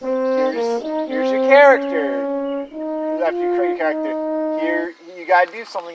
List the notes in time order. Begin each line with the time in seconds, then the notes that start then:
0.01 C4
0.53 A#3
0.81 D#4
1.07 C4
1.60 C#4
2.71 D#4
3.25 F4
3.78 D#4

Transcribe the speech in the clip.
here's here's your character. After you create your character, here you gotta do something.